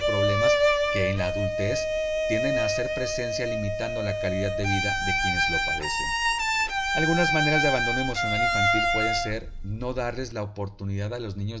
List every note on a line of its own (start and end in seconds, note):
0.00 1.16 D5
1.16 4.63 D#5
4.63 5.80 G5
5.82 6.39 A#5
6.39 6.68 A5
6.68 8.14 G5
8.14 9.31 F5